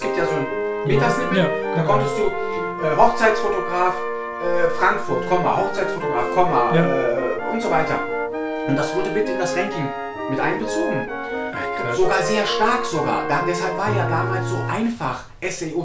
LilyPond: <<
  \new Staff \with { instrumentName = "trumpet" } { \time 4/4 \tempo 4 = 130 c''2 d''4 dis''8 g''8 | f''2 d''2~ | d''2. c''4 | ais'4 c''4 d''4. dis''8 |
f''2 g''2 | gis''4 ais''2 gis''4 | fis''4 f''4 dis''4 cis''4 | c''2 ais'2 | }
  \new Staff \with { instrumentName = "horn" } { \time 4/4 g'4 gis'2 ais'4 | c''8 ais'8 a'4 ais'2~ | ais'2. a'4 | g'4 f'2. |
ais'1 | c''4 f''4 dis''8 ais'8 c''4 | ais'4 gis'8 ais'8 c''4 ais'4~ | ais'4 a'4 f'2 | }
  \new Staff \with { instrumentName = "trombone" } { \time 4/4 dis'2 f'4 dis'8 d'8 | c'4 f'2.~ | f'1 | d'8 dis'8 d'8 c'8 ais4. c'8 |
d'8 dis'8 f'8 d'8 dis'2~ | dis'8 gis'4. g'4 dis'4 | cis'8 dis'8 f'4 fis'8 f'4. | fis'4 f'8 dis'8 cis'2 | }
  \new Staff \with { instrumentName = "tuba" } { \time 4/4 c'8 ais8 gis4 g8 f8 g4 | a4 g8 f8 ais2~ | ais2. f4 | g4 a4 ais2~ |
ais8 c'8 d'8 ais8 dis'2 | c'4 cis'4 dis'4 gis4 | ais8 c'8 cis'4 a4 ais4 | dis4 f4 ais,2 | }
>>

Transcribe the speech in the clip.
gibt ja so ein Metasnippet, ja, genau. da konntest du äh, Hochzeitsfotograf äh, Frankfurt, Komma, Hochzeitsfotograf, Komma ja. äh, und so weiter. Und das wurde bitte in das Ranking mit einbezogen. Ach, sogar sehr stark sogar. Da, deshalb war ja damals so einfach, SEO